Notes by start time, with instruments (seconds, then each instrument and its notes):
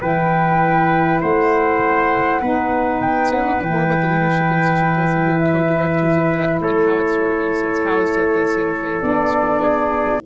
0.00 tuba E3, saxophone E4, trumpet B4, flute G5
1.20 tuba A3, trumpet C5, flute F#5
2.40 tuba B3, saxophone D#4, trumpet B4
3.00 flute G5
3.31 flute F#5
3.60 tuba E3, saxophone E4, flute G5
5.39 flute E5
6.59 tuba A3, trumpet A4, flute C#5
9.01 tuba B3, saxophone D4, flute D5
9.61 trumpet G#4